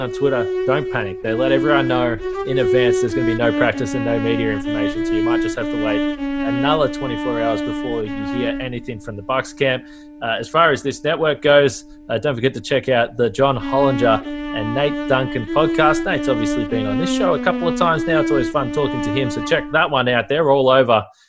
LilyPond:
\new Staff \with { instrumentName = "viola" } { \time 4/4 \tempo 4 = 97 fis'2 e'4. fis'16 g'16 | fis'4 e'8 d'8 cis'4. d'8 | e'4 d'4 cis'4 d'4~ | d'4 cis'4 d'2~ |
d'1~ | d'2 cis'4 d'4~ | d'4 e'4 d'4 c'4 | b4 e'4 d'2 | }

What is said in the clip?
on Twitter, don't panic. They let everyone know in advance there's going to be no practice and no media information, so you might just have to wait another 24 hours before you hear anything from the Bucks camp. Uh, as far as this network goes, uh, don't forget to check out the John Hollinger and Nate Duncan podcast. Nate's obviously been on this show a couple of times now. It's always fun talking to him. So check that one out. They're all over